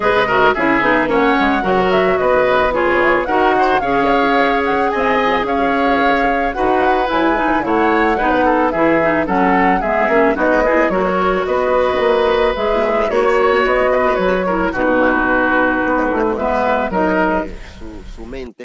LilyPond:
<<
  \new Staff \with { instrumentName = "flute" } { \time 4/4 \tempo 4 = 110 dis''4 e''4 fis''4. e''8 | dis''4 cis''4 fis''4 f''4~ | f''8 fis''8 gis''4 f''2 | fis''4 gis''4 fis''2 |
e''4 fis''4 e''4 dis''4 | cis''4 dis''2 e''4 | cis''4 dis''4 cis''4 b'4~ | b'2 e''4 dis''4 | }
  \new Staff \with { instrumentName = "oboe" } { \time 4/4 b'8 ais'8 gis'4 cis''4 ais'4 | b'4 gis'4 ais'8 c''8 cis''4~ | cis''4 dis''4 cis''2 | b'2 cis''4 b'8 a'8 |
gis'4 a'4 gis'4 fis'8 gis'8 | ais'4 b'2. | cis''4. b'4 ais'8 fis'4~ | fis'2 b'4 ais'4 | }
  \new Staff \with { instrumentName = "clarinet" } { \time 4/4 gis'8 fis'8 e'8 dis'8 cis'4 fis'4~ | fis'4 f'4 fis'4 gis'4~ | gis'1 | fis'4 e'8 dis'8 e'4 dis'4 |
e'8 dis'8 cis'4 b8 cis'8 dis'8 e'8 | fis'2. gis'4 | fis'2~ fis'8 e'8 dis'4~ | dis'2 b4 dis'4 | }
  \new Staff \with { instrumentName = "bassoon" } { \time 4/4 gis4 cis'8 b8 ais8 gis8 fis4 | b2 dis'4 cis'4~ | cis'4 c'4 cis'2 | dis'4 e'4 a4 b4 |
e4 fis4 gis8 ais8 b4 | fis4 b4 ais4 gis4 | ais4 b4 fis4 b,4~ | b,4 b8 a8 gis4 fis4 | }
>>